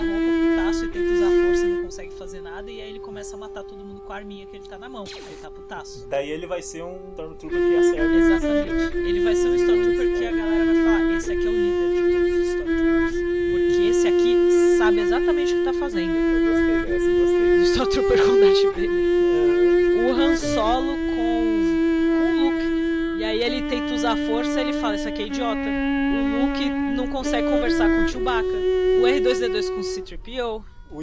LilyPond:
\new Staff \with { instrumentName = "viola" } { \time 4/4 \tempo 4 = 64 e'4 f'4 g'2~ | g'1 | f'8 e'8 d'16 e'16 f'4. e'4 | f'4. e'8 f'2~ |
f'4 e'4 f'4 g'4 | f'4. e'16 d'16 e'2~ | e'4 d'2 cis'4~ | cis'4 d'8 e'8 fis'2 | }